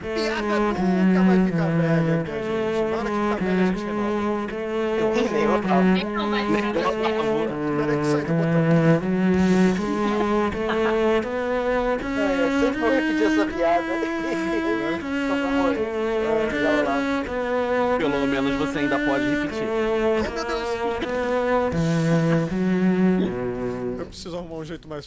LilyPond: \new Staff \with { instrumentName = "cello" } { \time 4/4 \tempo 4 = 80 a8 gis8 fis4 e4 a4 | gis8 fis8 gis4 a4 gis8 fis8 | gis4 a4 d4 e4 | fis4 gis4 a4 b4 |
cis'4 dis'4 e'2 | cis'4 a4 d'8 cis'8 b4 | cis'4 d'4 a4 ais4 | b4 e4 fis4 b,4 | }